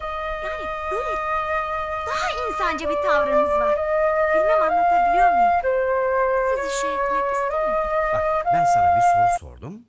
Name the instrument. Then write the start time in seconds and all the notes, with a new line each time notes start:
flute
0.00 D#5
2.82 D5
3.75 D#5
4.68 F5
5.62 C5
6.56 C#5
7.49 D#5
8.44 F5